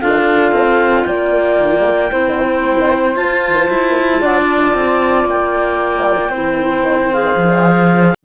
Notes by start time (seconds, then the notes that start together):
0.00 D4 F4 A4 F5
0.52 C4
1.04 A#3 D5 G5
2.10 C4 E4 C5
3.15 F4 A5
3.69 E4
4.20 D4 D5
4.74 C4
5.24 A#3 G5
6.28 C4 E4 C5
7.12 G#4 F5
7.36 F3